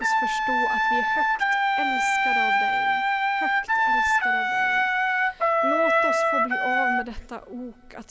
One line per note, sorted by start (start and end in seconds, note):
0.00 1.39 A5
1.39 3.65 G5
3.67 4.21 A5
4.21 5.34 F#5
5.40 6.49 E5
6.49 7.06 F#5